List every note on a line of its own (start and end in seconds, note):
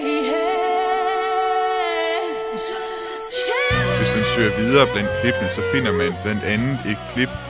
0.00 3.31 A4
3.31 4.98 B4
4.99 5.55 C5
5.56 5.83 A#4
5.83 6.11 G#4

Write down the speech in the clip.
Hvis man søger videre blandt klippene, så finder man blandt andet et klip